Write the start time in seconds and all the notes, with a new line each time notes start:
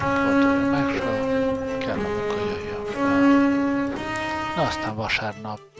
0.00 C#4
0.97 C4
1.95 G#3
2.94 C#4
3.96 D#4